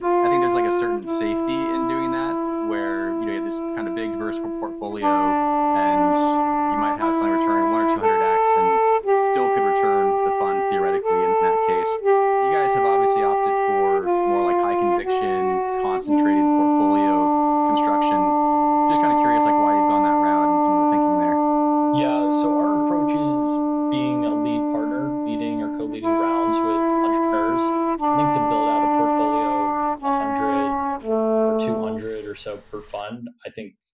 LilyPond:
\new Staff \with { instrumentName = "saxophone" } { \time 4/4 \tempo 4 = 60 f'4 e'2.~ | e'4 d'2 e'4 | a'4 g'2 a'4 | g'2 f'4 fis'4 |
d'1~ | d'1~ | d'2 e'2 | d'2 cis'4 a4 | }